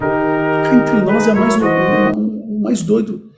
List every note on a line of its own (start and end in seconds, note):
0.00 1.06 D#3
0.00 1.33 D#4
0.00 1.07 G4
0.00 1.07 A#4
1.07 1.34 G#3
1.07 1.32 G#4
1.07 1.34 B4
1.32 1.60 F#3
1.32 1.60 E4
1.32 1.59 A#4
1.32 1.60 C#5
1.60 1.87 E3
1.60 2.13 F#4
1.60 2.14 C5
1.60 2.14 D#5
1.88 2.14 D#3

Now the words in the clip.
Cá entre nós é o mais, mais doido.